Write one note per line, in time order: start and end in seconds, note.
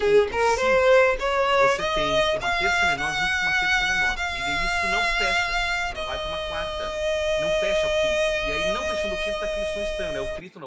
0.00 0.28 G#4
0.32 0.57 A#4
0.57 1.16 C5
1.19 1.78 C#5
1.78 2.37 D#5
2.41 2.97 F5
2.97 4.16 F#5
4.16 5.94 F5
5.94 10.40 D#5